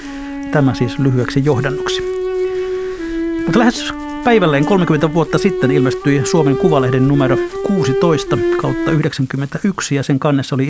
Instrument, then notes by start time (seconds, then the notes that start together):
viola
0.00 C#4
1.50 F#4
2.98 E4
3.74 D4
5.25 F#4
6.00 G4
7.12 F4
7.51 G4
8.26 F4
8.64 E4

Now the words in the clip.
Tämä siis lyhyeksi johdannoksi. Mutta lähes Päivälleen 30 vuotta sitten ilmestyi Suomen Kuvalehden numero 16 kautta 91 ja sen kannessa oli